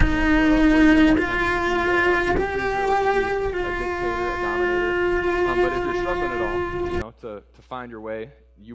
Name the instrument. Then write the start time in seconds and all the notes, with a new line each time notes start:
cello
0.00 D#4
1.18 F4
2.36 G4
3.53 F4